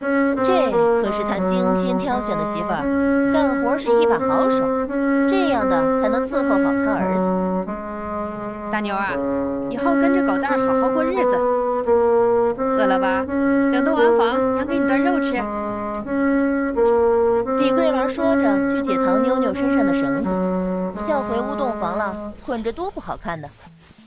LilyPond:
\new Staff \with { instrumentName = "bassoon" } { \time 4/4 \tempo 4 = 86 cis'8 c'8 ais8 gis8 fis4 gis4 | cis'4. ais8 c'4 cis'4 | c'4 cis'4 fis4 gis4~ | gis4 cis4 cis'4 c'4 |
b4 ais4 c'4 cis'4 | ais8 c'8 cis'4 gis4 cis'4 | ais4 c'4 cis'4 c'4 | cis'4 fis4 gis2 | }